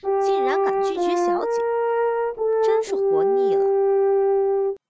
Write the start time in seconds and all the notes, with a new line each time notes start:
0.03 G4
0.95 F4
1.39 A#4
2.37 A4
2.87 G4